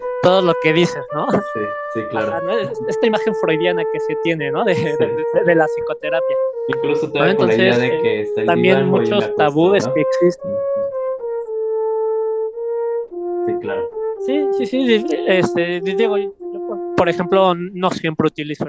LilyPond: \new Staff \with { instrumentName = "horn" } { \time 4/4 \tempo 4 = 110 b'2 d''2 | cis''4 a'2. | ais'2. c''4 | ais'4 a'4 ais'4 gis'4~ |
gis'4. ais'8 c''4 cis''4 | c''8 ais'8 a'2 ais'4 | f'4 ais'8 a'8 g'4 f'4~ | f'4 g'4 f'2 | }